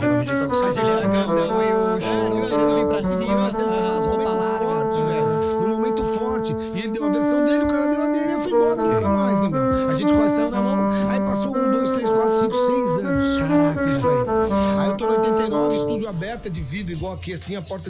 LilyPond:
\new Staff \with { instrumentName = "bassoon" } { \time 4/4 \tempo 4 = 120 d'8 cis'8 b8 a8 g8 e8 a4 | a,4 d4 fis8 g8 a4~ | a1~ | a2 d'2~ |
d'4 ais8 a8 g4 c'4 | d'4 g2 c'4 | a4 b4 cis'4 d'8 cis'8 | b8 a8 g4 a4 d4 | }